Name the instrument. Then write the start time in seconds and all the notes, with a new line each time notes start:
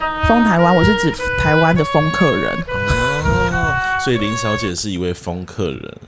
oboe
0.00 D#4
0.57 A#4
1.18 B4
1.75 C#5
2.67 B4
3.23 A#4
3.51 F#4
4.14 C#5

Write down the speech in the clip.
封台湾，我是指台湾的封客人哦。所以林小姐是一位封客人。